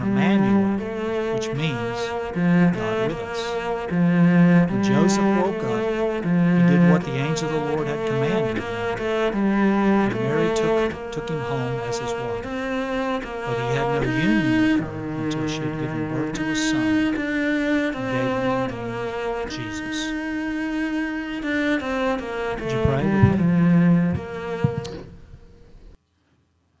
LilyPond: \new Staff \with { instrumentName = "cello" } { \time 4/4 \tempo 4 = 77 g4 a4 ais4 f8 a8 | ais4 f4 g4 a4 | f4 ais4 a4 ais8 a8 | g4 a4 ais2 |
c'4 ais4 dis'4 dis4~ | dis4 dis'4 d'4 c'4 | ais4 dis'2~ dis'8 d'8 | c'8 ais8 a8 g8 f4 ais4 | }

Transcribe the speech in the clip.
Emmanuel, which means God with us. When Joseph woke up, he did what the angel of the Lord had commanded him and Mary took, took him home as his wife. But he had no union with her until she had given birth to a son and gave him the name Jesus. Would you pray with me?